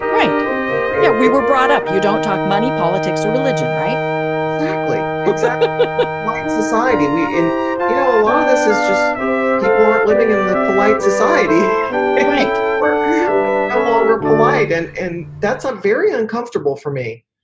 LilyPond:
<<
  \new Staff \with { instrumentName = "trumpet" } { \time 4/4 \tempo 4 = 131 dis''2. d''4 | g''1~ | g''1~ | g''2. ais''4~ |
ais''4 a''4 g''4 f''4 | e''4 f''4 d''4 e''4 | d''4 c''4 g''2 | fis''4 e''2 d''4 | }
  \new Staff \with { instrumentName = "horn" } { \time 4/4 ais'4 c''2 ais'4~ | ais'1~ | ais'1~ | ais'1 |
c''2 d''2 | c''2 d''4. c''8 | b'4 a'4 g'4 a'4~ | a'4 b'4 a'8 g'8 fis'4 | }
  \new Staff \with { instrumentName = "trombone" } { \time 4/4 g'2 f'2 | dis'1~ | dis'1~ | dis'2. f'4 |
g'4 f'4 d'2 | g'4 a'4 g'2~ | g'8 f'8 e'4 d'4 e'4 | d'2 cis'4 a4 | }
  \new Staff \with { instrumentName = "tuba" } { \time 4/4 dis'8 d'8 c'8 ais8 a4 ais4 | dis1~ | dis1~ | dis2 dis'4 d'4 |
e'4 f'4 b2 | c'4 a4 b4 c'4 | g4 a4 b4 cis'4 | d'4 g4 a4 d4 | }
>>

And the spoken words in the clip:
Right. And, and yeah, we it, were brought up. You don't talk money, politics, or religion, right? Exactly. Exactly. White society. We and you know a lot of this is just people aren't living in the polite society. Right. mm-hmm. no longer polite, and and that's a very uncomfortable for me.